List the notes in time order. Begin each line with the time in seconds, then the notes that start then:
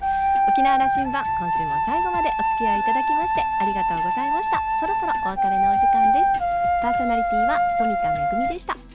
0.00 G5
1.03 A5
5.35 G5
6.39 F5